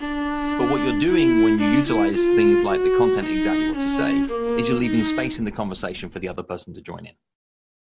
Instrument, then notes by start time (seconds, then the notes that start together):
viola
0.00 D4
1.07 E4
1.58 D4
1.86 E4
2.14 F4
2.66 F#4
3.21 D#4
3.74 C#4
4.29 A#3
4.82 D#4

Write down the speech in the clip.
But what you're doing when you utilize things like the content exactly what to say is you're leaving space in the conversation for the other person to join in